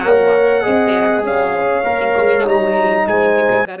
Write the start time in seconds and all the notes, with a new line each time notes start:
0.00 A#3 A#4 C#5 F#5
0.62 C4 G#4 D#5
1.22 C#4 C#5 F5
1.84 A#3 A#4
2.16 G#3
2.44 G3 D#4 A#5
3.06 G#3 C5 G#5